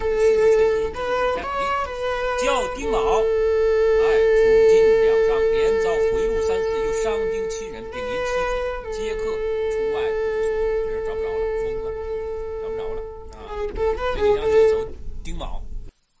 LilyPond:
\new Staff \with { instrumentName = "viola" } { \time 4/4 \tempo 4 = 129 a'2 b'4 cis''4 | b'2 a'2~ | a'1~ | a'1~ |
a'4 b'2 a'4~ | a'1~ | a'1~ | a'4 gis'8 a'8 b'8 gis'8 a'4 | }